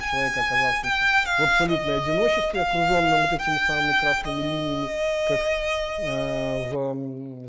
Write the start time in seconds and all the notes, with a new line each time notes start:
0.00 G#5
0.83 G5
1.25 F5
1.68 D#5
2.54 F5
3.38 G5
4.24 D#5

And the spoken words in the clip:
человека, оказавшегося в абсолютное одиночестве, окруженном вот этими самыми красными линиями, как э, в